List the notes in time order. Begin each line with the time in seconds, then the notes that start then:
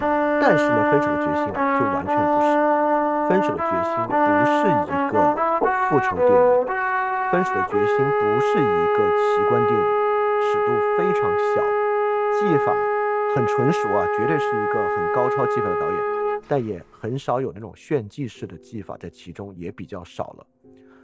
0.00 D4
1.55 C#4
2.05 D4
3.57 E4
4.10 D4
4.88 C#4
5.13 D4
5.36 E4
5.63 F#4
6.15 B3
6.67 F#4
7.71 G#4